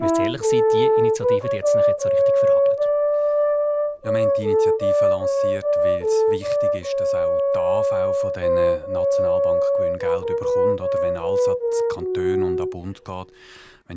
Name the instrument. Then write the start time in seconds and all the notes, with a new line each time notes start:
horn
0.00 E4
0.40 A4
1.20 B4
1.40 C#5
1.62 D5
1.98 C#5
2.77 D5
4.02 C#5
4.42 A4
4.79 D5
5.19 C#5
5.61 D5
6.00 A4
6.41 D5
6.81 C#5
8.39 C5
8.80 C#5
9.99 B4
10.21 A#4
10.40 B4
10.78 C#5
11.20 B4
11.60 A#4
11.98 F#4